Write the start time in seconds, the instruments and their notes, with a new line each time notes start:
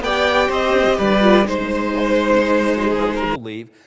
0.00 cello B3, viola G4, violin D5 G5
0.47 cello C4, violin C5 D#5
0.98 cello G3, violin B4 D5
1.21 viola F4
1.44 cello G#3, viola D#4, violin C5
2.89 violin G#4
3.14 violin A#4